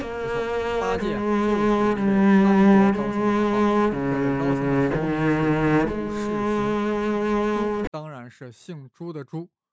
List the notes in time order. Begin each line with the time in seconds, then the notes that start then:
0.00 A#3
0.99 G#3
1.96 G3
2.94 G#3
3.92 C#3
4.94 D#3
5.87 G#3